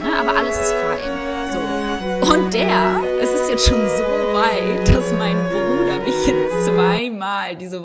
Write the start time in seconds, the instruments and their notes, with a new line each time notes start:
0.00 cello C#4, viola G#4, violin C#5 E5
0.52 cello B3
0.99 cello A#3, viola C#4, violin F#5
1.50 cello G#3
1.98 cello F#3, viola F#4, violin B4
2.51 violin A#4 E5
3.00 cello B3, violin B4 D#5
3.52 cello A#3
4.01 cello G#3, viola G#4
4.51 cello F#3
5.00 cello F3, violin C#5
5.50 cello C#3, viola F4, violin A#4
6.01 cello D#3, viola F#4, violin B4
6.49 cello F3, viola G#4, violin G#4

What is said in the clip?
Ne? Aber alles ist fein. So. Und der, es ist jetzt schon so weit, dass mein Bruder mich jetzt zweimal diese